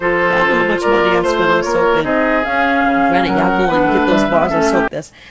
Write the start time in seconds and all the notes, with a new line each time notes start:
0.00 F3 F4 A4 C5
0.80 A#3 A#4 D5
1.22 A3 C5
1.61 A#3 A#4 C#5
2.01 C4 D#4 G#4 D#5
2.43 C#4 F5
2.83 C#3
3.25 F#3 A#4 F#5
3.68 B3 D4 B4
3.86 A3
4.08 G3 E5
4.30 G#3 C#4
4.38 B3
4.49 A3 C#4 A4
4.72 G4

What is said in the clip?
Y'all know how much money I spent on soap and Granted, y'all go and get those bars of soap that's